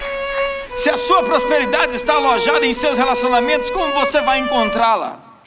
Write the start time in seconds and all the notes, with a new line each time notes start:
0.00 C#5
0.69 B4
2.05 A#4
2.76 B4
3.77 C#5
4.13 D5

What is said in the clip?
se a sua prosperidade está alojada em seus relacionamentos, como você vai encontrá-la?